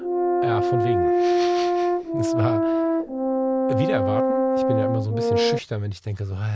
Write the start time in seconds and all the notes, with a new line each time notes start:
0.00 F4
2.04 E4
3.07 C4
5.09 A#3